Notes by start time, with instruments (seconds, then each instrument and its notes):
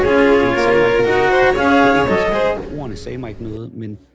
0.00 double bass C#4, cello F4, violin G#4, clarinet C#5
0.53 double bass A#3, violin A#4
1.03 double bass D#4, cello F#4, clarinet F#5
1.30 violin C5
1.52 double bass C#4, cello G#4, violin C#5, clarinet F5
2.06 double bass F#3, cello A4, clarinet D#5
2.31 double bass G#3, cello G#4, violin C5